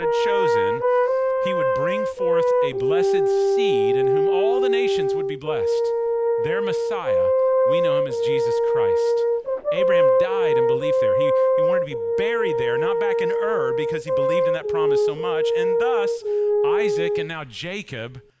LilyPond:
\new Staff \with { instrumentName = "horn" } { \time 4/4 \tempo 4 = 111 ais'4. b'8 c''2 | b'4 g'2.~ | g'2 ais'2~ | ais'4 c''2 ais'4~ |
ais'4. c''16 d''16 c''4 ais'4 | c''2 ais'2~ | ais'2 c''4 gis'4 | ais'2 gis'2 | }